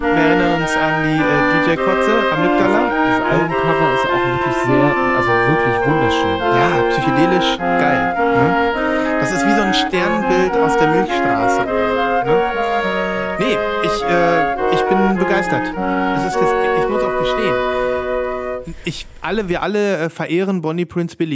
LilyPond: <<
  \new Staff \with { instrumentName = "flute" } { \time 4/4 \tempo 4 = 103 f''4 g''2 dis''4 | f''4 g''8 gis''8 ais''4 a''4~ | a''4 g''2 f''8 g''8~ | g''4 f''2 dis''4 |
f''8 fis''8 gis''4 fis''4 f''4 | dis''8 f''8 fis''8 f''8 dis''2 | f''4 fis''4 gis''4 fis''4~ | fis''4 dis''2. | }
  \new Staff \with { instrumentName = "oboe" } { \time 4/4 ais'2 d''4 c''4~ | c''8 ais'4. c''2 | d''2 c''2~ | c''8 ais'8 gis'4 ais'4. gis'8~ |
gis'4 cis''8 c''8 ais'4 gis'8 ais'8 | c''4 cis''2 c''4 | cis''4 c''8 ais'8 gis'4 ais'4 | cis''4 b'2. | }
  \new Staff \with { instrumentName = "clarinet" } { \time 4/4 d'4 dis'4 d'4 g'4 | f'4 dis'8 f'8 g'4 f'4~ | f'2 e'4 f'4 | e'4 c'4 cis'4 dis'4 |
cis'8 dis'8 f'8 c'8 cis'8 dis'8 f'8 fis'8 | gis'4 ais'2 gis'4~ | gis'4 fis'4 f'8 dis'8 cis'4 | fis'1 | }
  \new Staff \with { instrumentName = "bassoon" } { \time 4/4 ais4 dis'4 b4 c'4 | d'4 dis'4 e'4 f'8 e'8 | d'8 c'8 ais2 a8 ais8 | c'4 f4 ais4 c'4 |
cis'4 f4 ais4 cis'4 | c'4 ais8 gis8 fis4 gis4 | cis4 dis4 f4 fis4 | ais4 b2. | }
>>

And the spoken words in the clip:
Wir erinnern uns an die äh, DJ Kotze, Amygdala. Das, das Albumcover ist auch wirklich sehr, also wirklich wunderschön. Ja, psychedelisch, geil. Ne? Das ist wie so ein Sternbild aus der Milchstraße oder so. Ne? Nee, ich, äh, ich bin begeistert. Es ist das, ich muss auch gestehen. Ich, alle, wir alle äh, verehren Bonnie Prince Billy.